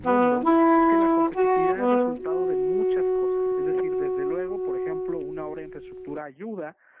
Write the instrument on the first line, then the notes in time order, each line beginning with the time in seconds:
saxophone
0.04 B3
0.42 E4
1.33 F#4
1.75 B3
2.17 F#4